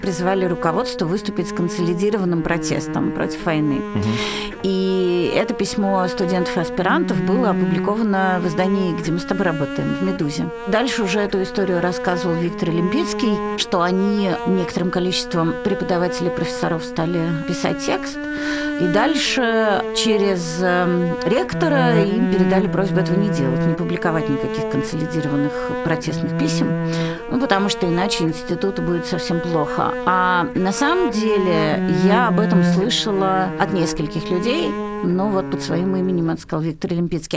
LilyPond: \new Staff \with { instrumentName = "cello" } { \time 4/4 \tempo 4 = 53 b4 gis4 dis4 gis4 | ais4 b4 fis4 gis4 | cis'4 ais4 b4 gis4 | ais4 b2 cis'4 |
d'4 a4 b4 e8 fis8 | e4 a4 b4 e4 | ais4 b2 ais8 gis8 | fis8 f8 dis4 gis4 cis4 | }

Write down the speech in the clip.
призывали руководство выступить с консолидированным протестом против войны. Угу. И это письмо студентов и аспирантов было опубликовано в издании, где мы с тобой работаем, в «Медузе». Дальше уже эту историю рассказывал Виктор Олимпийский, что они некоторым количеством преподавателей профессоров стали писать текст, и дальше дальше через эм, ректора им передали просьбу этого не делать, не публиковать никаких консолидированных протестных писем, ну, потому что иначе институту будет совсем плохо. А на самом деле я об этом слышала от нескольких людей, но вот под своим именем это сказал Виктор Олимпийский.